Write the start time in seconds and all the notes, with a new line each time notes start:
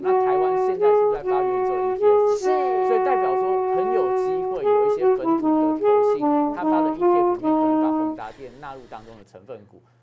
0.00 F#4
0.77 G#4
1.20 F#4
1.98 G#4
2.38 F#4
4.59 G#4
4.97 F#4
5.19 E4
5.39 D#4
5.79 G#4
6.17 D4
6.59 D#4
6.97 F4
7.39 D#4